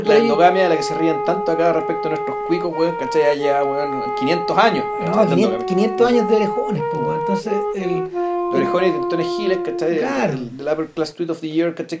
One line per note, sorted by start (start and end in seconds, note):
0.00 2.68 G#4
2.68 3.36 A#4
3.37 5.39 G#4
5.40 6.07 F#4
6.08 6.75 G#4
6.75 7.42 A#4
7.42 7.74 G#4
7.74 8.08 F#4
8.08 10.10 F4